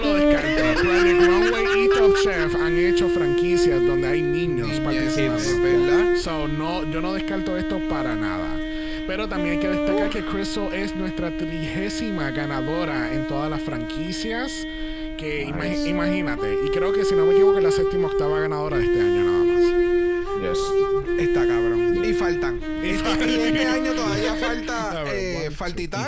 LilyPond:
\new Staff \with { instrumentName = "viola" } { \time 4/4 \tempo 4 = 77 d'8 dis'8 f'4 g'4 f'4~ | f'2 dis'4 f'4 | dis'1 | d'4 dis'2.~ |
dis'1 | d'4 g'2. | f'2 g'4 f'4~ | f'4 dis'2. | }